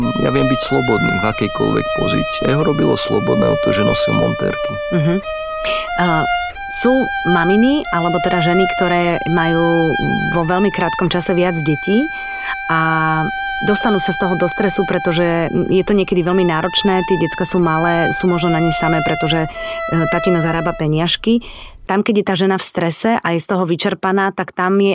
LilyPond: \new Staff \with { instrumentName = "violin" } { \time 4/4 \tempo 4 = 92 dis''4 f''4 dis''2 | d''1 | dis''4 f''4 g''2 | f''2 g''2 |
a''4 g''2.~ | g''1~ | g''4 a''2 g''4 | f''2 e''2 | }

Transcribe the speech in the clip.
ja viem byť slobodný v akejkoľvek pozícii. A jeho robilo slobodné to, že nosil montérky. Uh-huh. Uh, sú maminy, alebo teda ženy, ktoré majú vo veľmi krátkom čase viac detí a dostanú sa z toho do stresu, pretože je to niekedy veľmi náročné, tie decka sú malé, sú možno na ne samé, pretože e, tatino zarába peniažky. Tam, keď je tá žena v strese a je z toho vyčerpaná, tak tam je